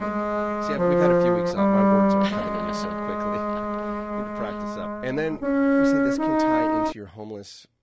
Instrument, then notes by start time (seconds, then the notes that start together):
bassoon
0.00 G#3
0.77 F3
1.55 G3
2.29 G#3
5.41 C#4
6.17 D#4